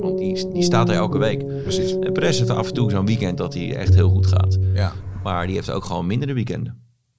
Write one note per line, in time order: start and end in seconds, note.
0.00 0.54 F#3
0.54 1.08 F3
1.11 1.65 C#3
1.66 2.73 F#3
2.73 3.82 C#3
3.84 4.93 F#2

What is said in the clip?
Want die, die staat er elke week. precies. En Perez heeft af en toe zo'n weekend dat hij echt heel goed gaat. Ja. Maar die heeft ook gewoon mindere weekenden.